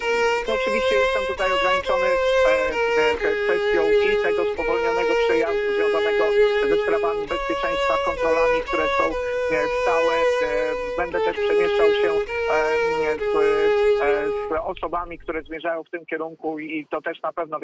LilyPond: \new Staff \with { instrumentName = "violin" } { \time 4/4 \tempo 4 = 132 ais'4 c''2 cis''4 | c''2 ais'4 gis'4~ | gis'2 ais'2 | gis'1 |
cis''2 b'4 cis''4 | b'1~ | b'8 a'8 gis'2 ais'4~ | ais'4 gis'2. | }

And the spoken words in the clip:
No oczywiście jestem tutaj ograniczony e, k- kwestią i tego spowolnionego przejazdu związanego ze sprawami bezpieczeństwa, kontrolami, które są e, stałe. E, Będę też przemieszczał się e, z e, z osobami, które zmierzają w tym kierunku i to też na pewno w